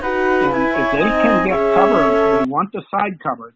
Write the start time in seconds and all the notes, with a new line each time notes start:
0.00 D#4 F#4 B4 F#5
0.51 E4 G#5
0.73 C#5
0.98 C4 D#4 D#5
1.48 C#4 G#4 C#5 E5
2.01 A4